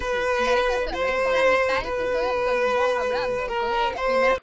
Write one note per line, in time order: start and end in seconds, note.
0.00 0.88 B4
0.93 1.83 C5
1.83 3.48 B4
3.48 3.93 A#4
3.96 4.38 C5